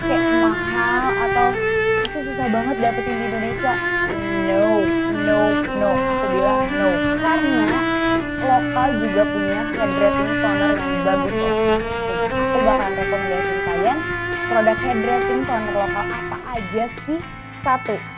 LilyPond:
\new Staff \with { instrumentName = "cello" } { \time 4/4 \tempo 4 = 117 e'4 f'4 g'4 a'4 | g'2. f'4 | e'2 d'4 c'4~ | c'4 d'4 dis'4 e'4 |
d'2. cis'4 | d'4 cis'4 a4 ais4 | c'4 g'2 f'4~ | f'4 g'4 f'2 | }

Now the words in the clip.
kayak mahal atau pasti susah banget dapetin di Indonesia. No, no, no. Aku bilang no. Karena lokal juga punya hydrating toner yang bagus loh. Nih, aku bakalan rekomendasiin kalian produk hydrating toner lokal apa aja sih? Satu,